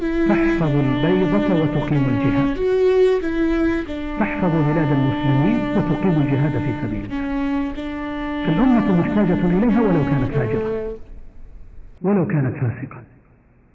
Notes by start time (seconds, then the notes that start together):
0.00 E4
0.62 D4
1.93 C#4
2.55 F#4
3.21 E4
3.86 D4
7.09 C#4
7.75 D4
9.67 C#4
10.30 A3